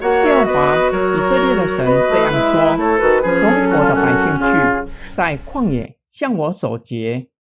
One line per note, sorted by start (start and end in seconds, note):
0.00 0.45 A#3
0.00 2.30 F#4
0.00 0.46 C#5
0.00 0.24 F#5
0.24 0.44 E5
0.44 0.91 B3
0.44 0.91 B4
0.44 0.90 D#5
0.91 1.83 F#3
0.91 1.84 A#4
0.91 1.83 C#5
1.84 2.07 B3
1.84 2.77 B4
1.84 2.30 D#5
2.09 2.32 A3
2.30 2.76 G#3
2.30 2.98 E4
2.30 2.77 E5
2.76 2.99 A3
2.76 3.22 A4
2.76 2.98 C#5
2.98 3.24 D#3
2.98 3.21 F#4
2.98 3.42 B4
3.22 3.46 F3
3.22 4.85 C#4
3.22 3.68 G#4
3.42 3.92 F#3
3.42 4.35 A4
3.69 3.80 F#4
3.80 3.92 F4
3.93 4.38 F#2
3.93 4.39 F#4
4.38 4.84 C#3
4.38 4.85 F4
4.38 4.86 G#4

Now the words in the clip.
：“耶和华以色列的神这样说：容我的百姓去，在旷野向我守节。”